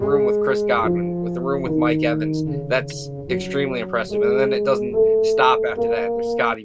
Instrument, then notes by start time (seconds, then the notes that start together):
tuba
0.00 G#3
0.83 F3
1.66 D#3
2.47 C#3
3.28 F#3
4.09 G#3
4.92 A3
5.76 A#3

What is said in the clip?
room with Chris Godwin, with the room with Mike Evans, that's extremely impressive. And then it doesn't stop after that. There's Scotty